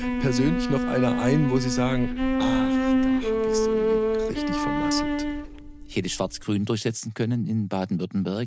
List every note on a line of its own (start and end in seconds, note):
0.00 2.16 B3
2.16 3.23 C4
3.23 4.32 A3
4.35 5.44 D4